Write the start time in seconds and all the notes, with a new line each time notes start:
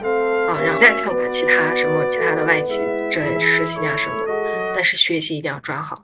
0.00 A3 C4 A4 F5
0.54 A#3 C#4 G4 E5
0.80 F#4
1.06 B3 D5
2.16 A3
2.67 G#3 E4 E5
3.17 E3 E4 G#4
3.74 A3 A4 C#5
4.26 G#3 F#4 D#5
4.52 F#3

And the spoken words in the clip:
啊，然后再看看其他什么其他的外企这实习啊什么的，但是学习一定要抓好。